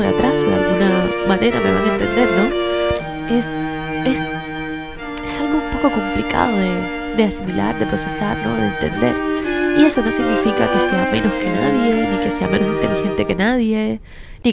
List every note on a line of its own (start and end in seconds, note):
0.00 0.52 D3
0.00 1.51 F4
0.00 0.99 A4
0.00 1.49 D5
0.52 0.76 D4
0.78 1.02 C4
1.02 1.51 A#3
1.02 2.01 A#4
1.49 1.76 A3
1.49 1.99 G4
1.49 1.99 E5
1.76 2.00 G3
1.99 2.51 A3
1.99 2.98 F4
1.99 2.49 C5
1.99 2.50 F5
2.49 3.00 A#3
2.49 10.18 A#4
2.49 2.99 D5
2.99 4.95 D#3
2.99 5.00 D#4
2.99 4.97 G5
4.95 7.43 A#3
4.95 7.48 D4
4.95 7.46 F5
7.44 8.93 D#3
7.44 8.96 D#4
7.44 9.43 G5
8.95 9.43 D#4
8.95 9.43 G4
9.43 9.93 D4
9.43 9.93 F4
9.43 9.93 G#5
9.94 10.45 D#4
9.94 10.68 G4
9.94 10.19 G5
10.19 10.43 C5
10.19 10.44 F5
10.43 10.89 B3
10.43 10.91 D5
10.43 11.42 G5
10.69 10.92 F4
10.89 11.14 C4
10.89 11.91 D#4
10.89 11.90 C5
11.18 11.42 A#3
11.42 11.91 G#3
11.42 12.40 F5
11.92 12.43 A#3
11.92 12.42 D4
11.92 13.40 A#4
12.40 13.43 D#3
12.40 13.42 G4
12.40 13.39 D#5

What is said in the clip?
de atraso de alguna manera, me van a entender, ¿no? Es, es, es algo un poco complicado de, de asimilar, de procesar, ¿no? de entender. Y eso no significa que sea menos que nadie, ni que sea menos inteligente que nadie, ni